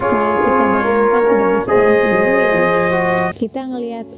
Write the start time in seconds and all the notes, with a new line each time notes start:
0.00 C#4 F4 G#4 C#5
0.43 C4
0.83 A#3 A#4
1.26 C#4
1.66 G#3 G#4 C5 D#5
2.11 F#3
2.51 F3
2.90 F#4